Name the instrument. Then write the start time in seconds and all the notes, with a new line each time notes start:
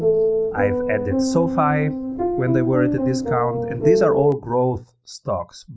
tuba
0.00 A3
0.56 B3
1.09 C4
2.18 F4
2.45 E4
2.72 D4
2.97 C4
3.25 A#3
3.81 A3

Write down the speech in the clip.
I've added SoFi when they were at a discount. And these are all growth stocks.